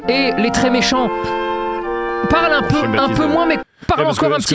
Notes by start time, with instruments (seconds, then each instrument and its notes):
0.00 bassoon F3, clarinet C4, oboe A4, flute F5
0.45 bassoon G3, oboe A#4
0.91 bassoon A3, clarinet F4, oboe C5, flute A5
1.82 bassoon A#3, oboe D5, flute G5
2.72 bassoon C4, clarinet E4, oboe C5
3.18 oboe A#4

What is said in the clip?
Et les très méchants parlent un peu, un peu moins, mais parlent Ouais, parce encore que un ce petit